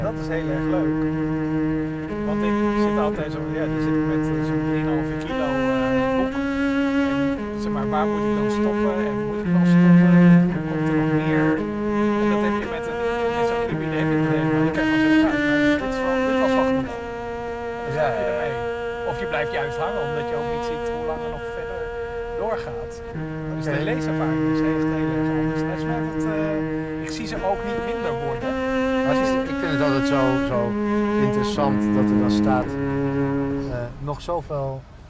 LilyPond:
\new Staff \with { instrumentName = "cello" } { \time 4/4 \tempo 4 = 57 dis2 gis4 dis4~ | dis4 c'4 cis'4 gis4~ | gis4 f4 dis4 gis4 | ais4 dis4 dis'8 d'8 c'4 |
ais1~ | ais2 dis2~ | dis2 ais4 c'4 | cis'4 gis4 gis,4 cis4 | }